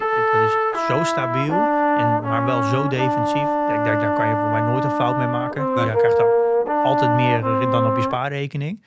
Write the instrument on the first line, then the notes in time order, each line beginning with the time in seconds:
trombone
0.00 A4
0.74 E4
1.50 D4
2.22 C#4
2.96 D4
5.55 C4
5.92 A#3
6.67 D4
7.41 C4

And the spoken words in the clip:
Dat is zo stabiel, en, maar wel zo defensief. Daar, daar kan je voor mij nooit een fout mee maken. Nee. Je krijgt daar altijd meer dan op je spaarrekening.